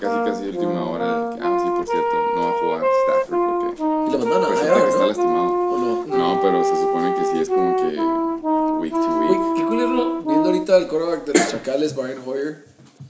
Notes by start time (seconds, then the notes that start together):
0.00 A#3
0.49 F3
0.95 A#3
1.38 F4
1.86 A#4
2.79 C5
3.27 F4
3.76 D#4
4.21 A#4
4.66 C5
5.12 F4
6.07 G4
7.45 F#4
7.93 E4
8.40 D#4
8.88 E4
10.22 D#4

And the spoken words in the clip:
casi casi última hora de que, ah, sí, por cierto, no va a jugar Stafford porque Y lo mandaron a resulta que IR, está ¿no? lastimado. ¿O no? No, pero se supone que sí es como que week to week. Güey, qué culero, viendo ahorita el quarterback de los Chacales, Brian Hoyer,